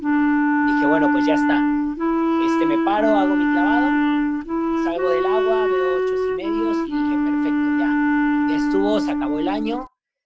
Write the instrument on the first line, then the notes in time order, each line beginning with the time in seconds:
clarinet
0.00 D4
1.96 E4
2.96 D4
4.45 E4
4.95 F#4
6.39 E4
6.87 D4